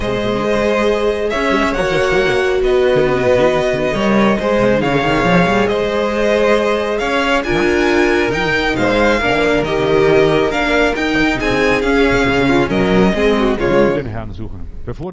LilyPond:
<<
  \new Staff \with { instrumentName = "violin" } { \time 4/4 \tempo 4 = 137 dis''2. e''4 | fis''2 dis''2~ | dis''2. f''4~ | f''4 dis''2. |
f''4 gis''2 g''4 | f''2 dis''2 | f''4 g''4 gis''4 f''4~ | f''4 dis''2 cis''4 | }
  \new Staff \with { instrumentName = "violin" } { \time 4/4 c''2. cis''4~ | cis''2 b'2~ | b'4 cis''4 c''4 cis''4~ | cis''4 c''2. |
cis''4 ais'2. | c''4 ais'2.~ | ais'2 gis'2~ | gis'8 f'8 ais'4 gis'8 fis'8 f'4 | }
  \new Staff \with { instrumentName = "viola" } { \time 4/4 gis'1 | fis'1~ | fis'4 ais'4 gis'2~ | gis'1~ |
gis'4 f'2 dis'4~ | dis'4 d'4 g'2 | d'4 dis'2 cis'4~ | cis'2 c'4 gis4 | }
  \new Staff \with { instrumentName = "cello" } { \time 4/4 gis2. cis'4 | ais2 b2~ | b4 g4 gis4 cis8 dis8 | f8 g8 gis2. |
cis'4 d'2 dis'4 | gis4 ais4 dis2 | ais4 dis'4 c'4 cis'4 | cis4 fis4 gis4 cis4 | }
>>